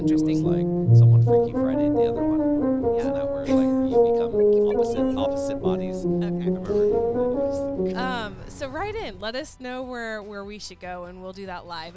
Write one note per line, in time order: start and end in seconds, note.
0.00 0.43 D#3
0.43 0.85 F3
0.85 1.26 A#2
1.26 1.48 A#3
1.54 1.72 C4
1.72 1.94 D4
1.94 2.16 A#3
2.16 2.37 D#4
2.37 2.59 D4
2.60 2.82 C4
2.82 3.02 A#3
3.02 3.45 C#4
3.47 3.90 C4
3.92 4.31 A#3
4.31 4.74 G#3
4.74 4.95 A#3
4.96 5.17 C4
5.17 5.60 C#4
5.63 6.03 F#3
6.03 6.44 F3
6.44 6.66 F#3
6.68 6.89 G#3
6.91 7.12 A#3
7.14 7.33 B3
7.33 7.76 C#4
7.76 8.19 F#3